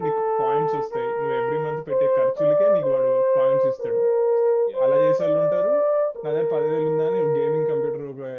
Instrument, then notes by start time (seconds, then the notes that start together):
horn
0.00 A4
0.91 A#4
1.89 C5
2.36 D5
2.82 C5
3.79 A#4
4.73 C5
5.19 D5
6.15 A#4